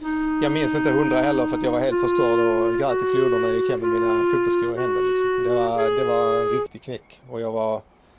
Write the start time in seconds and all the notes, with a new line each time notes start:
0.00 D#4
1.88 F4
2.85 F#4
3.79 F4
4.73 F#4
5.74 G#4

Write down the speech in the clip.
jag minns inte hundra heller för att jag var helt förstörd och grät i floderna när jag gick hem med mina fotbollsskor i händerna. Liksom. Det, var, det var en riktig knäck och jag var